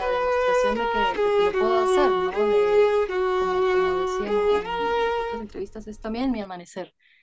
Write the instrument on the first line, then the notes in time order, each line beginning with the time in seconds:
violin
0.00 B4
0.75 A#4
1.16 G#4
1.53 F#4
2.34 G#4
3.09 F#4
4.27 G#4
4.64 A#4